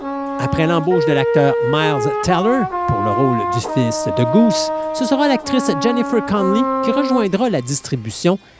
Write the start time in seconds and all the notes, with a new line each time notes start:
0.00 C#4
0.90 A#4
1.80 G#4
2.28 F#4
2.70 F4
3.67 D#4
5.43 C#4
6.37 C4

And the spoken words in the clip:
Après l'embauche de l'acteur Miles Teller pour le rôle du fils de Goose, ce sera l'actrice Jennifer Connelly qui rejoindra la distribution